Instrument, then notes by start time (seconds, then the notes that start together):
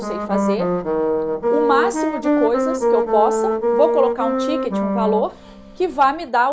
bassoon
0.00 G#3
0.29 G3
0.57 F3
0.83 D#3
1.41 A#3
1.93 D#4
2.22 D4
2.53 C4
2.79 A#3
3.05 A3
3.60 A#3
4.17 C4
4.69 G3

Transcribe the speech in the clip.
sei fazer o máximo de coisas que eu possa, vou colocar um ticket, um valor que vai me dar